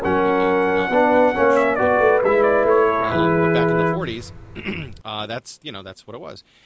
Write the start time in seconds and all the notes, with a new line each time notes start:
0.00 F#3 C#4 A#4 F#5
0.89 B3 D4 B4
1.34 A#3 C#4 C#5
1.55 E5
1.75 B3 F#4 B4 D5
1.99 A3
2.23 G#3 E4 E5
2.42 D5
2.64 A3 C#5
2.88 A4
3.10 E3 G#4 B4